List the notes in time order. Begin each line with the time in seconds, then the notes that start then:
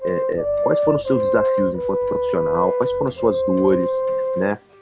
0.00 C5
0.37 D5
1.04 C5
1.73 B4
3.16 C5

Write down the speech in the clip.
É, é, quais foram os seus desafios enquanto profissional? Quais foram as suas dores? Né?